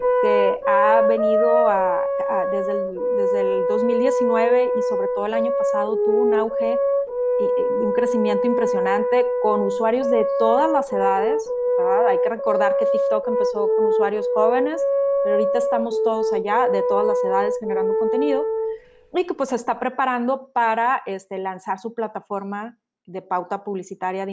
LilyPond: \new Staff \with { instrumentName = "horn" } { \time 4/4 \tempo 4 = 102 b'4 cis''4 dis''4 cis''4~ | cis''4 b'2.~ | b'4 cis''4 gis'4 cis''4 | b'1~ |
b'4 cis''4. b'8 a'8 b'8~ | b'4 cis''4. b'8 a'4 | b'4 cis''2 a'4 | b'2 a'2 | }